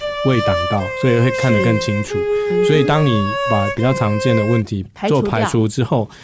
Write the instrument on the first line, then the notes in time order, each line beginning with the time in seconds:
violin
0.00 D5
0.78 C5
2.08 G#4
2.92 C#5
3.77 C5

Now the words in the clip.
胃挡到，所以会看得更清楚。嗯、所以，当你把比较常见的问题做排除之后，